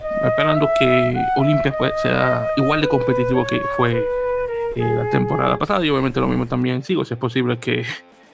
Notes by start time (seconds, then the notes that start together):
0.00 D#5
0.55 E5
1.13 F#5
1.39 E5
1.69 D#5
2.81 B4
3.33 C#5
3.91 B4
4.47 A#4
4.78 G#4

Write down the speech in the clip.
esperando que Olimpia sea igual de competitivo que fue eh, la temporada pasada. Y obviamente lo mismo también sigo, si es posible que,